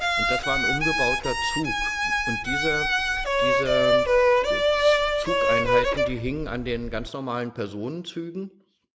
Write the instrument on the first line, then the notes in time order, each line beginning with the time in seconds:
violin
0.00 F5
0.42 F#5
0.80 G#5
1.23 A#5
1.64 G#5
2.44 F#5
3.25 C#5
3.66 D5
4.05 B4
4.44 D5
5.25 C#5
5.65 B4
5.84 C#5
5.97 D5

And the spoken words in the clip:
Und das war ein umgebauter Zug. Und diese, diese Zugeinheiten, die hingen an den ganz normalen Personenzügen